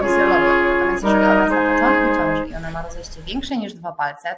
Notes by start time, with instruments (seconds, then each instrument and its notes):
0.00 bassoon C#3, clarinet F4, oboe G#4, flute C#5
1.01 bassoon G3, clarinet D#4, oboe A#4, flute D#5
1.46 bassoon G#3, oboe G#4, flute C5